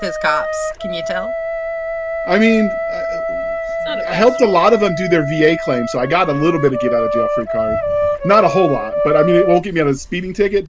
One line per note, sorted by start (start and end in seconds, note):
0.00 0.72 D#5
0.78 5.98 E5
5.98 6.71 C#5
6.72 7.44 D5
7.45 7.81 E5
7.81 8.17 D5
8.19 8.89 C#5
8.89 9.62 D5